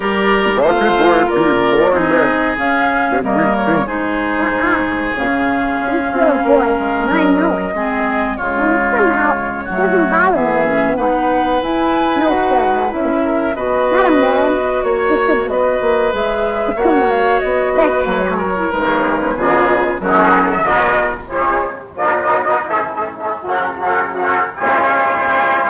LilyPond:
<<
  \new Staff \with { instrumentName = "flute" } { \time 4/4 \tempo 4 = 93 d''4 f''4 d''4 dis''4 | f''4 dis''8 cis''8 c''2 | f''2. dis''4~ | dis''4 cis''2. |
e''4 fis''4 gis''4 fis''4 | e''4 dis''2 cis''4 | dis''4 e''4 fis''8 f''8 dis''4 | cis''4 b'2 ais'4 | }
  \new Staff \with { instrumentName = "oboe" } { \time 4/4 ais'4 c''4 ais'4 gis'4~ | gis'4 ais'4 gis'2~ | gis'2 ais'2 | gis'4 f'2 fis'4 |
gis'4 b'2.~ | b'8 ais'8 b'2 cis''4 | b'2 cis''4. b'8~ | b'8 ais'4. gis'4 fis'4 | }
  \new Staff \with { instrumentName = "clarinet" } { \time 4/4 g'4 f'2 dis'4 | cis'4 ais4 dis'2 | cis'1 | c'4 gis2 a4 |
b8 cis'8 dis'4 e'4 fis'4 | e'4 fis'2.~ | fis'4 gis'4 fis'2~ | fis'8. e'16 dis'4 f'4 cis'4 | }
  \new Staff \with { instrumentName = "bassoon" } { \time 4/4 g4 a4 ais4 c'4 | cis'4 g4 gis4 gis,4 | cis4 cis'8 c'8 ais8 gis8 fis4 | gis4 cis2 fis4 |
e4 b4 e'4 dis'4 | cis'4 b2 ais4 | b8 ais8 gis4 ais4 b4 | fis4 gis4 cis4 fis4 | }
>>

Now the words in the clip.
Bobby boy be more man than we think. Uh-uh, Harka. I'm still a boy, and I know it. Only somehow it doesn't bother me anymore. No, sir, Harka. Not a man, just a boy. But come on, let's head home.